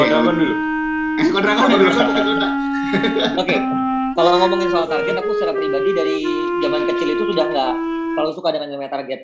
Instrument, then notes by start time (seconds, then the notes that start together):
clarinet
0.00 D#4
1.38 C#4
3.47 C4
4.16 F4
4.86 A#4
5.19 G#4
5.52 G4
6.21 F4
7.62 E4